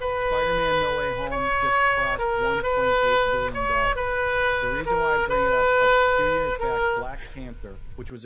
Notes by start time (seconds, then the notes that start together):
0.00 B4
1.30 C#5
2.18 A#4
2.62 B4
3.54 C#5
3.95 B4
4.85 A#4
5.29 B4
6.59 A#4